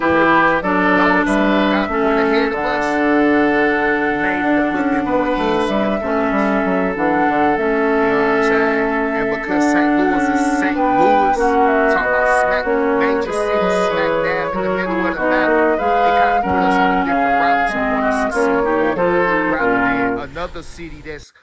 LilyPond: <<
  \new Staff \with { instrumentName = "flute" } { \time 4/4 \tempo 4 = 95 b'4 d''4 e''2 | fis''1~ | fis''4 e''2 fis''4 | e''2. fis''4~ |
fis''4 g''4 fis''8 e''8 dis''4 | cis''4 dis''4 cis''2 | dis''4 f''4 fis''4 f''4 | dis''4 cis''4 c''4 ais'4 | }
  \new Staff \with { instrumentName = "oboe" } { \time 4/4 g'4 a'4 b'4 a'4~ | a'1 | b'4. a'2~ a'8~ | a'1~ |
a'4 b'4 fis'2~ | fis'4 b'2 ais'8 gis'8 | fis'4 b'4 ais'4 gis'4~ | gis'8 fis'8 f'8 g'8 a'4 f'4 | }
  \new Staff \with { instrumentName = "clarinet" } { \time 4/4 e'4 d'2 cis'4 | d'1~ | d'4. cis'4. d'4 | cis'2. d'4~ |
d'2 cis'4 b4 | cis'4 gis'2 fis'8 e'8 | dis'4 gis'4 cis'2 | c'4 cis'8 dis'8 f'8 dis'8 cis'4 | }
  \new Staff \with { instrumentName = "bassoon" } { \time 4/4 e4 fis4 g4 a4 | d2. d'8 cis'8 | b8 a8 g8 a8 g8 fis8 e8 d8 | a2. d'4 |
cis'4 b4 ais4 b4 | ais4 gis8 fis8 e4 fis4 | b8 ais8 gis4 fis4 cis4 | gis4 ais4 f4 ais,4 | }
>>